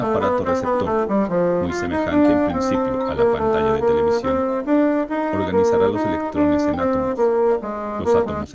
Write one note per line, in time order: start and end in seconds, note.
0.01 0.19 A3
0.19 0.40 B3
0.44 0.63 C4
0.63 0.84 B3
0.85 1.06 A3
1.08 1.28 G3
1.28 1.68 F3
1.68 1.89 F4
1.91 2.10 D#4
2.10 2.52 D4
2.52 3.15 C4
3.16 3.37 A#3
3.37 3.79 A3
3.79 4.21 A#3
4.22 4.64 C4
4.65 5.07 D4
5.09 5.51 D#4
5.51 5.92 A#3
5.92 6.34 D#4
6.34 6.76 D4
6.77 7.16 C4
7.16 7.58 A#3
7.62 8.04 G#3
8.04 8.25 A#3
8.25 8.44 G#3